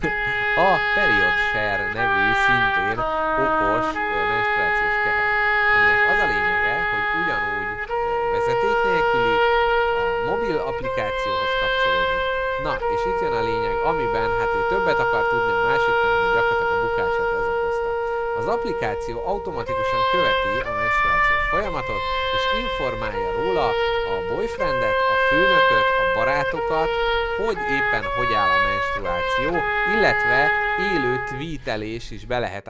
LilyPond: \new Staff \with { instrumentName = "oboe" } { \time 4/4 \tempo 4 = 61 gis'2 g'4 dis'4 | gis'1 | ais'2. c''4~ | c''4 ais'2.~ |
ais'1 | c''4 d''4 c''4. ais'8~ | ais'4 c''2 ais'4 | gis'8 cis''4 c''8 gis'2 | }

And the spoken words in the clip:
A Period Share nevű szintén okos menstruációs kehely, aminek az a lényege, hogy ugyanúgy vezeték nélküli, a mobil applikációhoz kapcsolódik. Na, és itt jön a lényeg, amiben hát ő többet akar tudni a másiknál, de gyakorlatilag a bukását ez okozta. Az applikáció automatikusan követi a menstruációs folyamatot, és informálja róla a boyfriendet, a főnököt, a barátokat, hogy éppen hogy áll a menstruáció, illetve élő tweetelés is be lehet